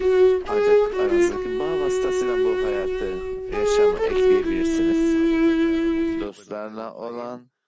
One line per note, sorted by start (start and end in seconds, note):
0.00 0.41 F#4
0.46 0.90 G#4
0.92 1.09 F#4
1.09 1.31 F4
1.31 3.51 F#4
3.52 3.96 G#4
3.98 4.09 A4
4.09 4.42 F#4
4.43 6.27 E4